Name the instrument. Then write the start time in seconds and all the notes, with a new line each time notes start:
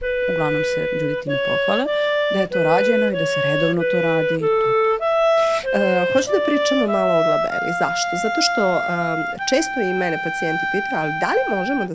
clarinet
0.01 B4
1.26 C#5
1.85 D5
2.50 B4
3.12 C#5
3.77 B4
4.39 A4
4.99 E5
5.62 C5
6.26 D5
6.87 E5
7.49 F5
9.38 G5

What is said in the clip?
uglavnom se ljudi time pohvale, da je to rađeno i da se redovno to radi, to Uh, hoću da pričamo malo o glabeli. Zašto? Zato što uh, često i mene pacijenti pitaju, ali da li možemo da